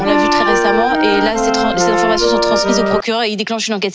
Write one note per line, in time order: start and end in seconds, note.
0.00 0.46 D4
0.00 0.88 F4
0.00 0.86 D5
0.00 0.45 A5
0.45 0.89 A#3
0.45 1.31 G5
0.87 1.09 D#4
0.87 1.31 D#4
0.87 1.30 A#4
1.09 1.30 D4
1.31 1.72 A3
1.31 1.75 C4
1.31 1.77 C5
1.31 2.20 F5
1.72 2.15 F3
1.72 2.61 F4
1.72 2.19 A4
2.19 2.62 A#3
2.19 3.00 A#4
2.19 2.64 D5
2.61 3.00 G3
2.61 3.00 G4
2.61 3.00 D#5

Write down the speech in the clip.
On l'a vu très récemment. Et là, ces, ces, informations sont transmises au procureur et il déclenche une enquête.